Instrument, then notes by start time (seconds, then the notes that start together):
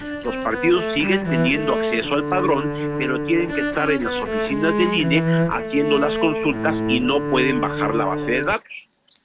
cello
0.00 D4
0.25 C4
0.51 B3
0.74 A3
1.02 G3
1.25 E3
1.50 A3
2.02 D3
3.49 D4
3.76 C#4
4.02 B3
4.25 A3
4.49 G#3
5.01 E3
5.52 A3
6.50 A2
7.00 D3